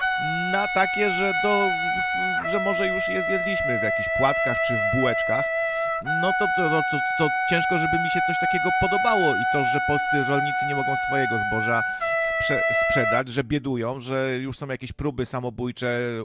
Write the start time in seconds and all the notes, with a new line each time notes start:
0.00 F#5
2.43 E5
6.05 F#5
12.00 E5